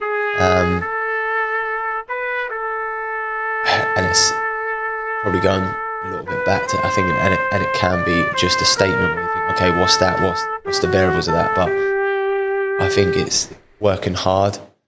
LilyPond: \new Staff \with { instrumentName = "trumpet" } { \time 4/4 \tempo 4 = 144 gis'2 a'2~ | a'4 b'4 a'2~ | a'1~ | a'2. b'4 |
c''2. d''4 | c''4 ais'4 a'2~ | a'4. g'8 fis'4 a'4 | g'1 | }